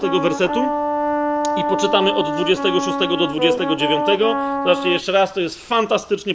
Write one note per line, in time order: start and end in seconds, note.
0.00 0.42 C#4
0.47 2.53 D4
2.53 3.36 C#4
3.36 3.57 B3
3.57 3.78 C#4
3.78 4.19 D4
4.19 5.02 C#4